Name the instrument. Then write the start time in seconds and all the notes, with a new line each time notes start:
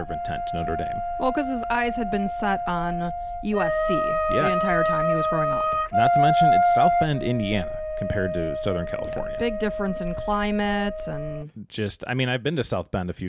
flute
0.00 F5
3.52 D#5
5.91 F5
7.04 D#5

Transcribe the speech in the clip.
of intent to Notre Dame. Well, because his eyes had been set on USC Yeah. the entire time he was growing up. Not to mention, it's South Bend, Indiana, compared to Southern California. Big difference in climate and Just, I mean, I've been to South Bend a few